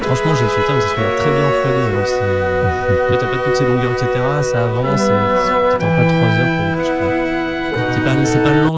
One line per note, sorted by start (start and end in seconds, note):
0.00 0.96 G#3
0.00 0.97 G#4
0.00 0.96 B4
0.00 1.93 E5
0.96 1.93 A#3
0.96 4.84 F#4
0.96 1.92 C#5
1.92 4.85 B3
1.92 8.21 B4
1.92 4.83 D#5
4.83 5.31 G3
4.83 5.80 B3
4.83 5.79 E5
5.31 5.79 F#3
5.79 6.75 E3
5.79 7.74 E4
5.79 6.76 G5
6.75 7.72 B3
6.75 8.69 F#5
7.74 8.69 B2
7.74 8.69 D#4
8.22 8.69 A4